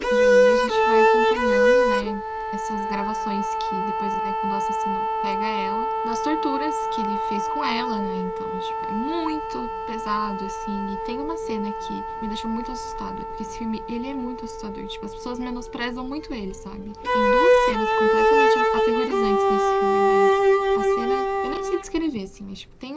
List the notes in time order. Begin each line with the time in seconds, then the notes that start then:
0.02 B4
0.68 A4
1.35 B4
2.04 A4
17.05 B4
17.73 A4
19.10 G4